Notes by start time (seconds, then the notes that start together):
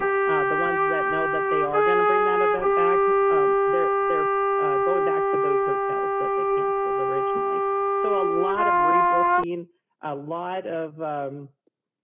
0.00 G4
1.73 G#4
2.61 G4
8.57 F4